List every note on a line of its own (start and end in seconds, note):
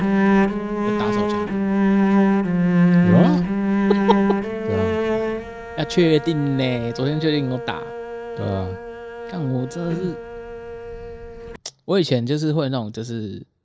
0.00 0.48 G3
0.48 1.47 G#3
1.49 2.44 G3
2.44 3.42 F3
3.46 4.43 G3
4.43 5.40 A3
5.40 11.54 A#3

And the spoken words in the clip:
有有打手枪啊？有啊。这样要确定呢？昨天确定有打。对啊。但我真的是，我以前就是会那种就是。